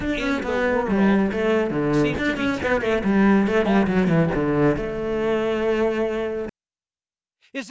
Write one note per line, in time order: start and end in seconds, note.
0.00 0.20 D4
0.20 0.42 C#4
0.42 0.85 B3
0.88 1.31 G3
1.31 1.70 A3
1.70 2.13 D3
2.18 2.36 D4
2.36 2.58 C#4
2.62 2.81 B3
2.81 3.02 A3
3.04 3.47 G3
3.47 3.65 A3
3.65 3.87 G3
3.87 4.08 F#3
4.08 4.29 E3
4.34 4.76 D3
4.76 6.49 A3